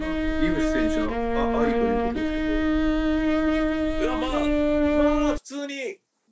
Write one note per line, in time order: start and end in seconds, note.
0.00 1.07 D#4
1.09 2.15 A#3
2.15 4.30 D#4
4.30 5.37 D4